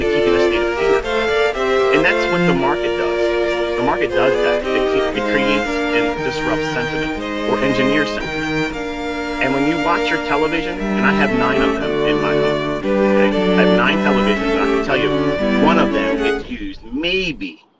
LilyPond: <<
  \new Staff \with { instrumentName = "violin" } { \time 4/4 \tempo 4 = 117 d''4. e''8 f''4 e''4 | f''4 d''2. | c''8 d''8 dis''4 f''2 | g''2 dis''2 |
g''4 f''2.~ | f''4 e''2 d''4~ | d''4 b'4 d''4 e''4~ | e''4 d''2 cis''8 fis''8 | }
  \new Staff \with { instrumentName = "violin" } { \time 4/4 a'4 ais'4 c''8 d''8 c''4~ | c''4 ais'2. | gis'4 g'4 c''4 ais'4~ | ais'2 c''2 |
ais'1~ | ais'2 a'8 g'8 fis'4~ | fis'4 g'4 a'4 b'4 | a'8 g'8 fis'4 e'4. gis'8 | }
  \new Staff \with { instrumentName = "viola" } { \time 4/4 f'4. g'8 a'4 g'4 | f'1~ | f'4 dis'2 d'4 | dis'1~ |
dis'4 d'2.~ | d'2 cis'4 a4~ | a4 d'2. | cis'4 d'8 cis'8 b4 cis'4 | }
  \new Staff \with { instrumentName = "cello" } { \time 4/4 d'8 c'8 ais4 a8 ais8 c'8 ais8 | a8 f8 ais2. | b4 c'8 ais8 gis4 ais4 | dis2 gis2 |
dis4 ais2.~ | ais4 g4 a4 d4~ | d4 g4 fis4 g4 | a4 d4 g4 a4 | }
>>